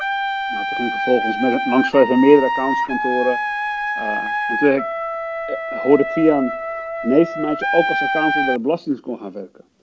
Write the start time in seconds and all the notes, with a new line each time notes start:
0.00 G5
1.92 A#5
2.88 G#5
4.77 E5
7.61 G5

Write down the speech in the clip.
Nou, toen ging ik vervolgens met, langs meerdere accountskantoren uh, en toen ik, uh, hoorde ik via een neef van mij ook als accountant bij de Belastingdienst kon gaan werken.